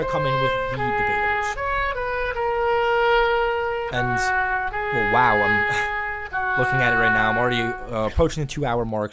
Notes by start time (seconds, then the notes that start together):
0.00 C5
0.77 G#4
1.56 C#5
1.94 B4
2.35 A#4
3.92 F#4
4.71 G#4
6.31 F#4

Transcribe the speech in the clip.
I come in with the debatables. And, well, wow, I'm looking at it right now. I'm already uh, approaching the two hour mark,